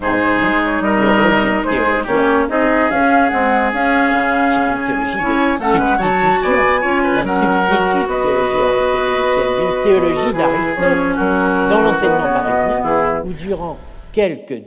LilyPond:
<<
  \new Staff \with { instrumentName = "flute" } { \time 4/4 \tempo 4 = 145 c''4. cis''8 dis''2 | c''4 cis''4 dis''4 f''4 | fis''4 f''2~ f''8 gis''8~ | gis''4. fis''4 a''4 gis''8~ |
gis''4. fis''2 dis''8~ | dis''1~ | dis''4 b'4 cis''4 ais'4~ | ais'4 b'8 cis''8 dis''4 gis'4 | }
  \new Staff \with { instrumentName = "oboe" } { \time 4/4 gis'2 ais'2 | gis'4 g'4 gis'2~ | gis'1~ | gis'8 cis''4 a'8 b'8 cis''4 d''8~ |
d''8 cis''8 b'8 ais'2 b'8~ | b'1~ | b'8 a'8 gis'2 fis'4~ | fis'2. e'4 | }
  \new Staff \with { instrumentName = "clarinet" } { \time 4/4 dis'1~ | dis'4 cis'4 dis'4 cis'4 | gis4 cis'2.~ | cis'8 e'4 cis'4 fis'4.~ |
fis'8 f'4 cis'4 fis'4.~ | fis'1~ | fis'4 e'4 cis'2~ | cis'4 b2. | }
  \new Staff \with { instrumentName = "bassoon" } { \time 4/4 gis,4 gis4 g2 | gis4 ais4 c'4 cis'4 | c'4 cis'4 cis2~ | cis8 cis'4 a8 gis8 fis4 b8~ |
b8 cis'4 fis2 b8~ | b1 | b,4 e4 f4 fis4~ | fis8 e8 dis8 cis8 b,4 e4 | }
>>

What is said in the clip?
rempli le rôle d'une théologie aristotélicienne, d'une théologie de substitution d'un substitut de théologie aristotélicienne, d'une théologie d'Aristote dans l'enseignement parisien, où durant quelques